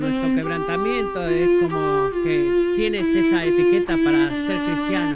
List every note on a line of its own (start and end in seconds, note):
0.00 0.42 C4
0.42 1.26 G4
1.26 1.69 F4
1.70 2.11 G4
2.11 2.97 F4
2.99 3.42 E4
3.42 3.85 F4
3.88 4.29 E4
4.29 5.14 D4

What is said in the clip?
Nuestro quebrantamiento es como que tienes esa etiqueta para ser cristiano.